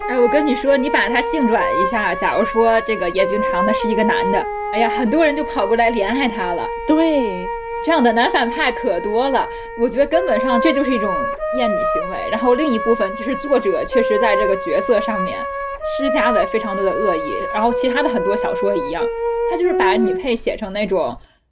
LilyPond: \new Staff \with { instrumentName = "flute" } { \time 4/4 \tempo 4 = 95 gis'4 ais'4. c''8 cis''4~ | cis''4 c''4 ais'4 gis'4 | ais'1~ | ais'1 |
c''4 cis''4 dis''4 cis''4~ | cis''2 c''4 cis''4~ | cis''4 dis''4 cis''2 | b'2 ais'4 fis'4 | }